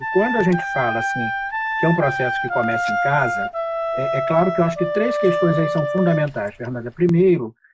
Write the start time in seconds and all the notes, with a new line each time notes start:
0.00 A5
0.51 G5
1.51 A5
2.00 G5
2.48 F5
3.52 E5
4.75 D5